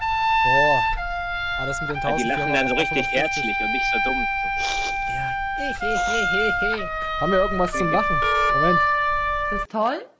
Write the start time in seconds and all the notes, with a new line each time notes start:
0.00 A5
0.97 F5
1.94 G5
5.80 F5
6.77 D#5
7.72 D5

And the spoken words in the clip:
So. Ah, das mit den. Ja, die 1400 lachen dann so richtig 850. herzlich und nicht so dumm. So. Ja. Haben wir irgendwas zum Lachen? Moment. Ist das toll?